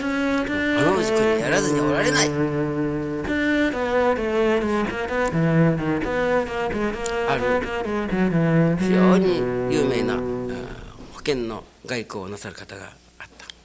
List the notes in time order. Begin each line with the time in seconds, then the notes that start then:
0.00 C#4
0.47 D4
0.93 A3
1.39 D3
3.27 D4
3.72 B3
4.16 A3
4.62 G#3
4.90 A#3
5.08 B3
5.32 E3
5.78 D#3
6.04 B3
6.47 A#3
6.72 G#3
6.93 A#3
7.38 B3
7.63 A#3
7.84 G#3
8.11 F#3
8.31 E3
8.79 F#3
9.26 B2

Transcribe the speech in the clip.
もうあの事故にやらずにおられない。ある非常に有名な保険の外交をなさる方があった。